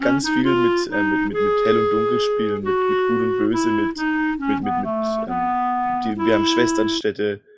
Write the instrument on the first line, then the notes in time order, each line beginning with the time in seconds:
clarinet
0.00 C#4
0.22 D#4
0.43 F4
0.88 D#4
1.31 G#4
2.62 F#4
3.49 E4
3.94 D#4
4.38 C#4
4.61 B3
4.83 A3
5.26 B3
6.15 E4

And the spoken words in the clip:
ganz viel mit, äh, mit, mit, mit Hell und Dunkel spielen, mit, mit Gut und Böse, mit, mit, mit, mit, ähm, die, wir haben Schwesternstädte,